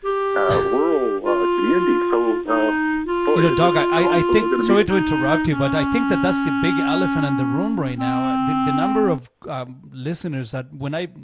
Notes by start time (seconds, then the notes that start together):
0.02 G4
1.22 F4
2.44 D#4
3.05 F4
4.87 D#4
5.49 C#4
7.96 C4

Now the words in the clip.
Uh, rural uh, communities. So you know, Doug, I, I think, sorry to interrupt you, but I think that that's the big elephant in the room right now. The, the number of um, listeners that when I